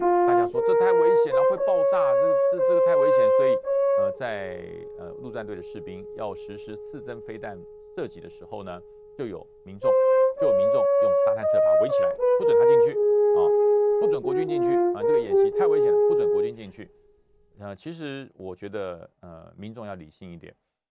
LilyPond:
\new Staff \with { instrumentName = "horn" } { \time 4/4 \tempo 4 = 116 f'4 ais'4. c''8 cis''4~ | cis''4 c''2 cis''4 | gis'1~ | gis'1~ |
gis'2. c''4 | cis''2 dis''4 cis''8 b'8 | ais'4 gis'2~ gis'8 fis'8 | f'4 ais'8 g'8 gis'2 | }